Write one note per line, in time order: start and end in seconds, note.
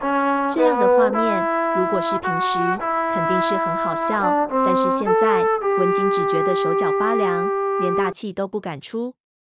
0.01 0.57 C#4
0.57 1.13 B3
1.13 2.23 E4
2.23 2.79 F#4
2.79 4.20 E4
4.20 4.48 D4
4.49 5.05 C4
5.05 5.61 A4
5.61 8.13 G4